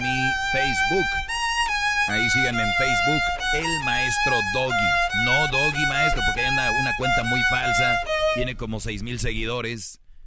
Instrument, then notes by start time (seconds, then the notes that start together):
violin
0.00 G5
1.28 A#5
1.68 G#5
2.09 F#5
2.52 F5
3.39 F#5
3.63 A#5
3.82 G#5
4.69 F5
5.09 F#5
5.52 G#5
5.74 F#5
5.93 F5
6.17 F#5
6.36 G#5
7.03 F5
7.23 F#5
7.62 F5
8.06 D#5